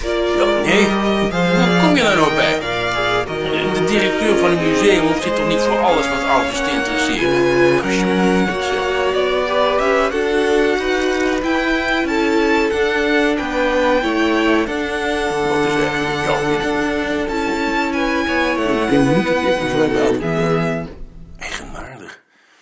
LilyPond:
<<
  \new Staff \with { instrumentName = "violin" } { \time 4/4 \tempo 4 = 92 d''4 dis''4 f''4 g''4 | f''4 dis''2.~ | dis''4 f''4 fis''4 gis''4 | fis''2 d''4 e''8 fis''8~ |
fis''4. g''4 a''4 fis''8~ | fis''8 g''2 fis''4.~ | fis''2~ fis''8 a''4 gis''8~ | gis''8 fis''2~ fis''8 e''4 | }
  \new Staff \with { instrumentName = "violin" } { \time 4/4 ais'2 c''8 d''8 dis''4 | d''4 ais'2 gis'8 ais'8 | c''4 cis''2 b'4 | ais'4 cis''4. b'4 a'8~ |
a'8 b'2 a'4.~ | a'8 b'4 cis''4 a'4.~ | a'2.~ a'8 b'8 | cis''4 b'4. a'8 gis'4 | }
  \new Staff \with { instrumentName = "viola" } { \time 4/4 f'4 g'4 gis'4 ais'4~ | ais'8 gis'8 fis'4. f'8 dis'4 | gis'2 cis'8 dis'8 f'4 | cis'4 fis'4. g'4 fis'8~ |
fis'4. e'2 d'8~ | d'4. e'4 d'4.~ | d'2~ d'8 e'4.~ | e'2 dis'4 b4 | }
  \new Staff \with { instrumentName = "cello" } { \time 4/4 ais8 gis8 g4 f4 dis4 | ais,4 dis4 dis'8 cis'8 c'8 ais8 | gis4 cis'4 ais4 cis4 | fis4 ais4 b4 cis'8 d'8~ |
d'8 dis'4 e'4 cis'4 d'8~ | d'8 b4 a4 d'4 d8~ | d4. d'4 cis'4. | b8 a8 b4 b,4 e4 | }
>>